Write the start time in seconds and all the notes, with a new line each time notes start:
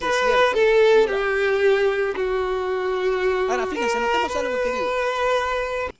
0.00 B4
0.54 A4
1.07 G4
2.15 F#4
3.75 A#4
4.28 B4